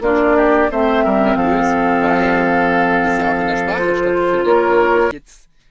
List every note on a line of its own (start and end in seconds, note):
0.00 0.68 A#3
0.00 0.70 D4
0.00 0.36 F4
0.00 0.71 D5
0.36 0.70 G4
0.70 1.05 A3
0.70 3.77 C4
0.70 1.04 C5
0.70 1.35 E5
1.04 1.34 G3
1.04 1.37 A#4
1.34 4.41 F3
1.34 4.44 A4
1.34 3.74 F5
3.77 5.11 F4
3.77 4.45 C5
4.44 5.11 A#3
4.44 5.11 A#4
4.44 5.11 C#5